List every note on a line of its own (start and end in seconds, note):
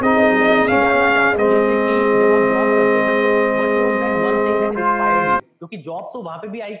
0.00 0.67 C4
0.00 0.69 D#4
0.00 5.40 G#4
0.00 0.68 D#5
0.68 1.34 C#4
0.68 1.36 C#4
0.68 1.35 F5
1.34 5.39 G#3
1.34 4.74 C4
1.34 4.74 D#5
4.74 5.40 F4
4.74 5.40 C5